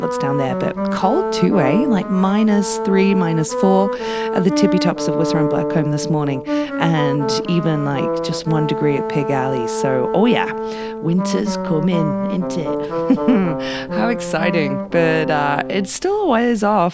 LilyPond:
\new Staff \with { instrumentName = "bassoon" } { \time 4/4 \tempo 4 = 121 b4 fis8 g8 a4 d4 | gis4 a2 b4 | a4 d'4 d2~ | d4 d'8 cis'8 b8 a8 gis4 |
e4 a2.~ | a2~ a8 g8 fis4 | g4 c8 d8 e8 d8 c4 | f4 g4 c2 | }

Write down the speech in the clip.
looks down there, but cold too, eh? Like minus three, minus four at the tippy tops of Whistler and Blackcomb this morning, and even like just one degree at Pig Alley. So, oh yeah, winter's coming, isn't it? how exciting. But uh, it's still a ways off,